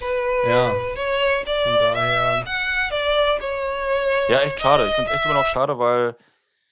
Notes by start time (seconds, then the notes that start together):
0.00 B4
0.95 C#5
1.46 D5
1.94 E5
2.45 F#5
2.90 D5
3.40 C#5
4.59 D#5
5.07 E5